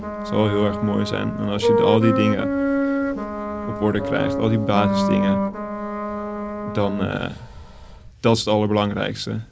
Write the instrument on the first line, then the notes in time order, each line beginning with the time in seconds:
bassoon
0.00 G#3
1.60 A#3
1.99 C4
2.36 C#4
3.15 G#3
3.97 C#3
4.72 G3
5.52 G#3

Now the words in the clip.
zal heel erg mooi zijn. En als je al die dingen op orde krijgt, al die basisdingen, dan eh, dat is het allerbelangrijkste.